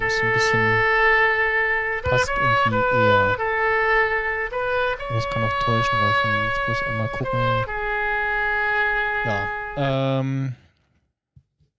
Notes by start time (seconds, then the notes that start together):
0.00 A4
2.03 B4
2.26 C#5
2.71 B4
3.37 A4
4.51 B4
4.98 C#5
7.23 C5
7.66 G#4